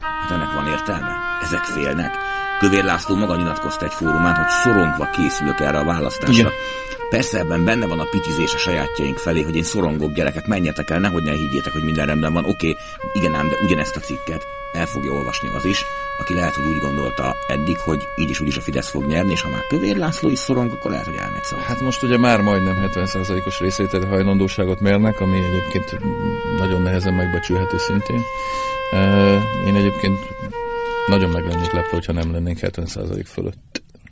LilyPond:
\new Staff \with { instrumentName = "oboe" } { \time 4/4 \tempo 4 = 60 dis'4 f'4 g'4 dis'4 | f'4 g'4 c''4 ais'4~ | ais'2 dis''2~ | dis''4 c''4 cis''2~ |
cis''2. c''4 | cis''1~ | cis''4 c''4 ais'4 gis'8 ais'8 | c''2~ c''8 ais'4 a'8 | }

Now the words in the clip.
hát ennek van értelme. Ezek félnek Kövér László maga nyilatkozta egy fórumán, hogy szorongva készülök erre a választásra. Igen. Persze ebben benne van a pitizés a sajátjaink felé, hogy én szorongok gyerekek, menjetek el, nehogy ne higgyétek, hogy minden rendben van. Oké, okay, igen ám, de ugyanezt a cikket el fogja olvasni az is, aki lehet, hogy úgy gondolta eddig, hogy így is úgy is a Fidesz fog nyerni, és ha már Kövér László is szorong, akkor lehet, hogy elmegy szavazni. Hát most ugye már majdnem 70%-os részvételi hajlandóságot mérnek, ami egyébként nagyon nehezen megbecsülhető szintén. Én egyébként nagyon meg lennék lepve, hogyha nem lennénk 70% fölött.